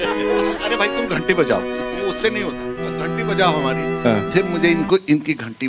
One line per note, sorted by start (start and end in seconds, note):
0.00 0.54 G#3
0.00 0.28 D#4
0.00 0.56 G#4
0.00 0.55 B4
0.30 0.57 E4
0.54 1.09 A#3
0.54 0.82 D#4
0.54 2.74 F#4
0.54 1.08 C#5
0.82 1.09 C#4
1.08 2.18 B3
1.08 4.90 B3
1.08 2.72 D#5
2.21 2.76 B2
2.74 4.38 E3
2.74 4.90 G4
2.74 4.90 E5
4.38 4.90 G3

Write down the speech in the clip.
अरे भाई तुम घंटी बजाओ। वो उससे नहीं होता है। तुम घंटी बजाओ हमारी। हाँ। फिर मुझे इनको इनकी घंटी